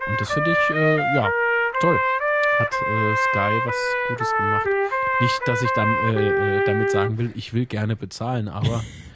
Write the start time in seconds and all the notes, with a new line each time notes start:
0.00 C5
0.29 D5
0.73 D#5
0.97 F5
1.23 A#4
1.73 C5
2.19 D5
2.71 C5
3.67 B4
4.19 A4
4.65 G4
4.90 C5
5.41 B4
5.64 C5
6.15 G4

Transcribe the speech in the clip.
Und das finde ich, äh, ja, toll. Hat äh, Sky was Gutes gemacht. Nicht, dass ich dam, äh, äh, damit sagen will, ich will gerne bezahlen, aber